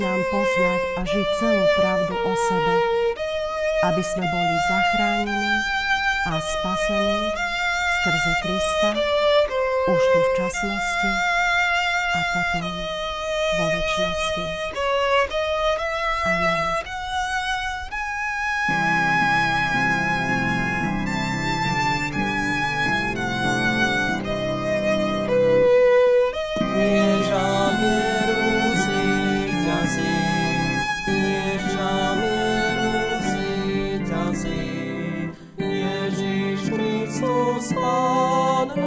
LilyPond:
\new Staff \with { instrumentName = "violin" } { \time 4/4 \tempo 4 = 57 c''4 d''4 ais'4 dis''4 | f''4 g''4 dis''4 f''4 | dis''8 d''8 c''4 f''2 | dis''2 cis''8 dis''8 e''4 |
fis''4 gis''2. | a''4 gis''4 fis''4 dis''4 | b'4 dis''4 fis''2 | gis''2 fis''2 | }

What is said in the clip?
nám poznať a žiť celú pravdu o sebe, aby sme boli zachránení a spasení skrze Krista už tu v časnosti a potom vo väčšnosti. Amen. Knieža mieru zvíťazí, Pán